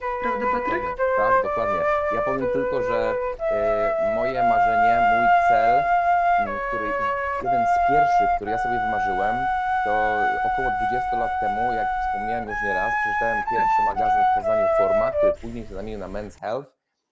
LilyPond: \new Staff \with { instrumentName = "flute" } { \time 4/4 \tempo 4 = 125 b'2 c''4 d''4~ | d''4 b'2 e''4~ | e''4 f''2.~ | f''4. cis''2 f''8~ |
f''4. fis''2~ fis''8~ | fis''1~ | fis''2 gis''2 | a''4 fis''4 e''4. d''8 | }